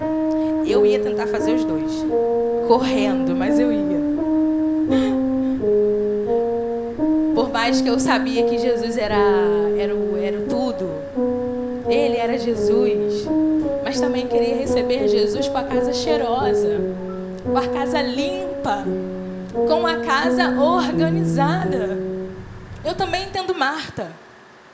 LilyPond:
\new Staff \with { instrumentName = "tuba" } { \time 4/4 \tempo 4 = 86 dis'4 gis4 dis'4 ais4 | c'4 d'4 dis'4 c'4 | gis4 ais4 dis'8 cis'8 c'4 | ais4 gis2 cis'4 |
b4 ais4 gis4 dis'8 cis'8 | b8 ais8 b8 gis8 cis'8 b8 ais8 gis8 | fis4 b4 cis'4 fis4 | ais4 b4 e4 fis4 | }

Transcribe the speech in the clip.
Eu ia tentar fazer os dois. Correndo, mas eu ia. Por mais que eu sabia que Jesus era, era, o, era o tudo, ele era Jesus, mas também queria receber Jesus com a casa cheirosa, com a casa limpa, com a casa organizada. Eu também entendo Marta.